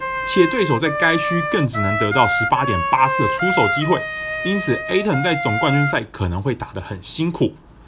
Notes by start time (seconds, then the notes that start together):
0.00 C5
0.84 D5
1.73 E5
2.10 F5
2.54 C#5
2.96 C5
3.38 F5
3.81 D#5
5.12 F5